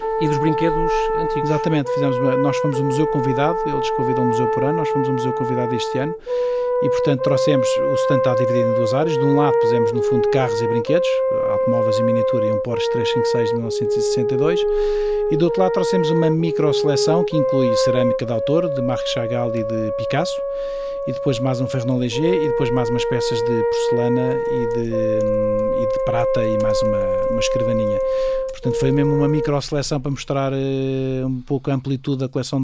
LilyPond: \new Staff \with { instrumentName = "horn" } { \time 4/4 \tempo 4 = 65 a'2 b'4 a'4~ | a'2~ a'8. b'4 c''16~ | c''4.~ c''16 ais'4 gis'8 ais'8 c''16~ | c''4.~ c''16 ais'4 gis'4~ gis'16~ |
gis'8. ais'4 gis'4 c''4 cis''16~ | cis''1 | ais'2. c''4~ | c''2. ais'4 | }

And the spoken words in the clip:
e dos brinquedos antigos. Exatamente, fizemos uma, nós fomos um museu convidado, eles convidam um museu por ano, nós fomos um museu convidado este ano e, portanto, trouxemos o stand está dividido em duas áreas. De um lado, pusemos no fundo carros e brinquedos, automóveis em miniatura e um Porsche 356 de 1962. E do outro lado, trouxemos uma micro seleção que inclui cerâmica de autor, de Marc Chagall e de Picasso e depois mais um Ferron Léger e depois mais umas peças de porcelana e de, hum, e de prata e mais uma, uma escrivaninha. Portanto, foi mesmo uma micro seleção para mostrar uh, um pouco a amplitude da coleção